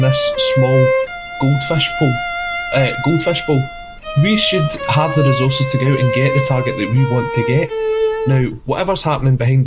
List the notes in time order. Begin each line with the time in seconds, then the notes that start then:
0.00 D5
0.34 C5
1.06 F5
4.02 D#5
4.78 C#5
5.47 C5
6.94 A#4
7.68 A4